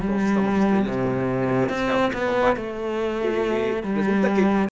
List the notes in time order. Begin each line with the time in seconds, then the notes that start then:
0.00 G3
0.86 C3
1.69 C4
2.13 B3
2.56 A3
3.83 G3